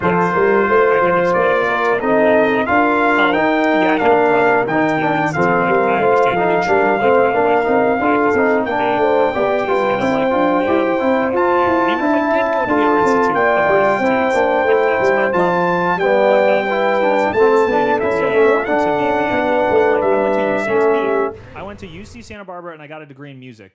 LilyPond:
<<
  \new Staff \with { instrumentName = "trumpet" } { \time 4/4 \tempo 4 = 90 c''2 d''4 dis''4 | f''4 g''4 f''4 g''4 | f''1~ | f''4 g''2.~ |
g''4 a''2. | g''2. a''4 | g''2 a''4 e''4 | fis''2 e''2 | }
  \new Staff \with { instrumentName = "horn" } { \time 4/4 a'8 ais'8 c''4. ais'8 a'4 | ais'1 | a'8 ais'8 c''8 a'8 ais'8 c''8 ais'4 | a'4 ais'8 c''8 d''8 b'8 c''4~ |
c''2 e''4 a'4 | d''4 c''2. | d''4 b'4 a'2~ | a'4 b'2 a'8 g'8 | }
  \new Staff \with { instrumentName = "trombone" } { \time 4/4 f'2. dis'4 | f'4 dis'4 d'4 dis'8 d'8 | c'4 f'8 dis'8 d'8 c'8 d'8 dis'8 | f'8 dis'8 d'4 g'8 f'8 e'8 f'8 |
g'8 e'8 f'4 e'4 f'4~ | f'4 e'8 d'8 e'4 f'4 | b4 e'8 d'8 c'8 d'8 e'8 cis'8 | d'2. cis'4 | }
  \new Staff \with { instrumentName = "tuba" } { \time 4/4 f8 g8 a8 f8 ais4 c'4 | d'4 dis'4 ais4 dis4 | f8 g8 a8 f8 g8 a8 ais8 c'8 | d'8 c'8 ais8 a8 b8 g8 c'8 d'8 |
e'8 c'8 f'8 e'8 d'8 cis'8 d'8 c'8 | ais8 g8 c'8 ais8 a8 g8 f4 | g2 a8 b8 cis'8 a8 | d'8 cis'8 b8 a8 g4 a4 | }
>>